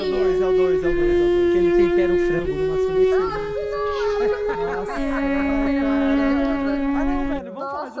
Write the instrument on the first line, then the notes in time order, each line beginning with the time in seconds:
viola
0.00 F#4
0.82 F4
2.45 F#4
3.30 G#4
4.94 C#4